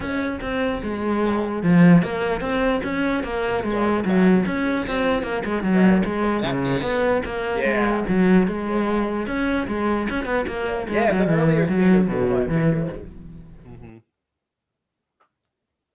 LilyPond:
\new Staff \with { instrumentName = "cello" } { \time 4/4 \tempo 4 = 149 cis'4 c'4 gis2 | f4 ais4 c'4 cis'4 | ais4 gis4 fis4 cis'4 | c'4 ais8 gis8 fis4 gis4 |
cis4 b4 ais4 gis4 | fis4 gis2 cis'4 | gis4 cis'8 b8 ais4 gis8 fis8 | e4 fis4 b,4 e4 | }